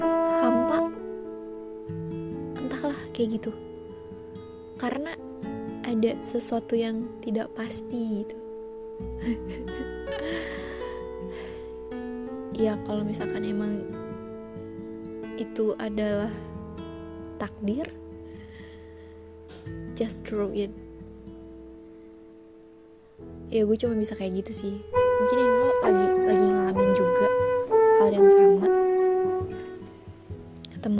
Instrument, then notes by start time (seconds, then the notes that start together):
horn
0.00 E4
0.93 A4
24.92 B4
25.84 F#4
26.75 B4
27.69 A4
28.16 G4
28.61 F#4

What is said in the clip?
hampa. Entahlah kayak gitu karena ada sesuatu yang tidak pasti gitu. Ya kalau misalkan emang itu adalah takdir just throw it. Ya gue cuma bisa kayak gitu sih. Mungkin ini lo lagi lagi ngalamin juga hal yang sama. Ketemu